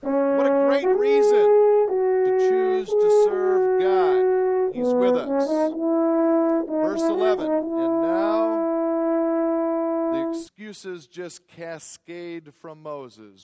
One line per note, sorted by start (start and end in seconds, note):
0.03 0.82 C#4
0.82 0.94 F#4
0.94 1.88 G#4
1.88 2.83 F#4
2.88 3.30 G#4
3.30 4.73 F#4
4.75 5.22 B3
5.24 5.46 C#4
5.46 5.70 D#4
5.71 6.66 E4
6.67 6.91 D#4
6.92 7.13 E4
7.13 7.37 F#4
7.39 7.61 D#4
7.61 10.47 E4